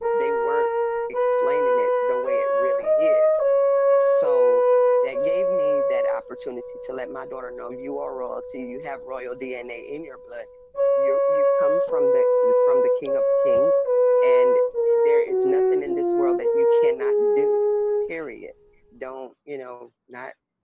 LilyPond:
\new Staff \with { instrumentName = "horn" } { \time 4/4 \tempo 4 = 106 ais'2 b'2 | cis''4 dis''4 cis''4. b'8~ | b'4 cis''2 b'4~ | b'1~ |
b'2. cis''4~ | cis''4 b'2 cis''4~ | cis''8 b'4. ais'4 fis'4 | f'4 ais'4 gis'2 | }